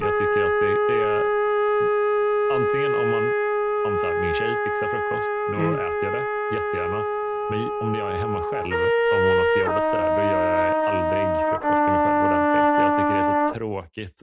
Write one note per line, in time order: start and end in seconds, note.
0.00 8.70 G#4
8.70 9.67 A#4
9.67 11.60 D#4
11.61 13.54 D4